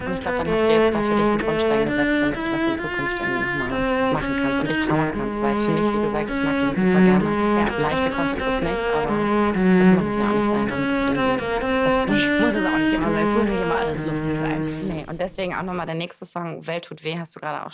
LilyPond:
\new Staff \with { instrumentName = "cello" } { \time 4/4 \tempo 4 = 129 c'8 b8 a4 gis4 a4 | d'4 e'4 f'2 | c'4 cis'4 dis'8 dis8 gis4~ | gis4. cis'4 fis4 gis8~ |
gis8 ais8 c'8 cis'8 c'8 ais4 gis8~ | gis8 fis4 gis4. cis'4 | c'8 ais8 c'4 d'4 dis'4 | gis4 ais4 dis2 | }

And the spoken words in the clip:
Und ich glaube, dann hast du jetzt da für dich einen Grundstein gesetzt, damit du das in Zukunft irgendwie nochmal machen kannst und dich trauen kannst, weil für mich, wie gesagt, ich mag den super gerne. Ja. Leichte Kost ist es nicht, aber das muss es ja auch nicht sein, damit es irgendwie was Besonderes. Nee, muss es auch nicht immer sein. Es muss nicht immer alles lustig sein. Nee, und deswegen auch nochmal der nächste Song, Welt tut weh, hast du gerade auch